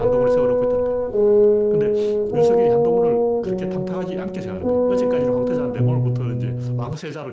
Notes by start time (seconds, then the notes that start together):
0.00 B3
1.12 G#3
2.31 A#3
3.44 F#3
4.62 B3
5.77 B2